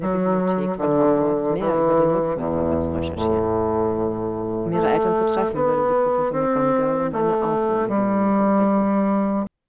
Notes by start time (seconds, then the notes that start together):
0.02 F#3
0.77 D3
1.59 E3
2.36 E2
3.15 A2
4.72 A3
5.54 B3
6.32 C4
7.12 A3
7.88 G3